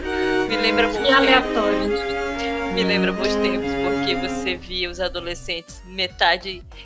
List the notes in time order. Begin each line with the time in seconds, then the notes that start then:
0.00 D#4 F#4 A#4 F#5
0.47 G#3 D#4 B4 F5
0.93 A#3 A#4 F#5
0.99 C#4
1.39 C4 D#4 G#4 D#5
1.87 C#4 F5
2.34 A#3 A#4
2.69 F#3
2.81 D#5
3.14 G#3 C4 G#4
3.59 C#3 C#4 F5
4.09 C4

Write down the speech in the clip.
Me lembra bons Que tempos. aleatório. Me lembra bons tempos, porque você via os adolescentes metade